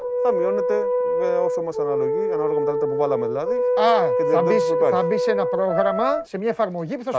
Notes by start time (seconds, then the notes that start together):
0.00 B4
1.72 A4
3.42 B4
5.67 E5